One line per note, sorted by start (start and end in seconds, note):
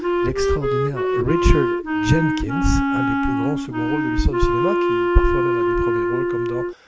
0.00 0.31 F4
0.33 0.59 G4
0.59 0.90 G#4
0.93 1.24 F#4
1.24 1.82 F4
1.82 2.43 D#4
2.45 3.67 C#4
3.70 4.29 D#4
4.29 6.73 F4